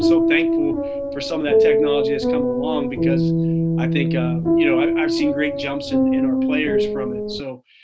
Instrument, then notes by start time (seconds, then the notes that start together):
tuba
0.00 E4
0.73 C#4
1.48 A3
2.21 B3
2.96 E3
4.45 E4
5.19 C#4
5.90 C4
6.66 G#3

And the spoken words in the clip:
so thankful for some of that technology that's come along because I think um, you know I, have seen great jumps in in our players from it. So.